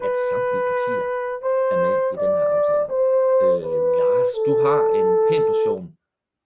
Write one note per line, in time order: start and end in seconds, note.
0.00 1.42 B4
1.42 2.14 C5
2.16 2.88 D5
2.89 3.61 C5
3.62 4.33 B4
4.33 5.78 A4